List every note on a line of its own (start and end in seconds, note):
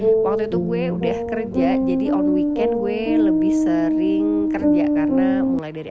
0.00 0.51 A3
0.51 1.00 F3
1.00 1.51 A#3
1.54 2.04 C4
2.04 2.55 D4
2.55 3.05 A#3
3.05 4.58 D#4
4.60 5.09 D4
5.09 5.59 C4